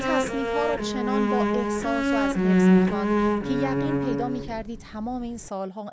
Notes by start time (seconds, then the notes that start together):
0.00 C4
0.27 A#3
0.78 G#3
1.83 C#4
2.35 F#3
2.89 G#3
3.41 C#3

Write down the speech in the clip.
تصنیف ها را چنان با احساس و از حفظ می‌خواند که یقین پیدا می‌کردی تمام این سالها